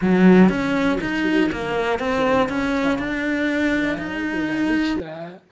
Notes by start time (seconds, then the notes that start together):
0.01 F#3
0.49 C#4
1.01 D#4
1.52 A#3
1.99 C4
2.48 C#4
2.98 D4
3.98 D#4